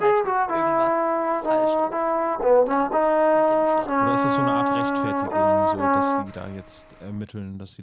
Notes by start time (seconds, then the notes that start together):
0.00 G#4
0.25 F#4
0.49 E4
1.44 D#4
1.91 E4
2.42 B3
2.66 C#4
2.92 D#4
3.86 C#4
5.31 D#4
5.77 C#4